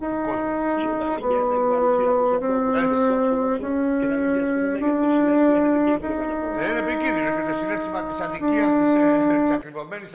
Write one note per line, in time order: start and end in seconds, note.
0.00 1.20 D#4
1.21 2.40 B3
2.40 3.60 C4
3.61 4.79 C#4
4.79 5.99 D4
6.01 8.39 D#4
8.39 9.59 D4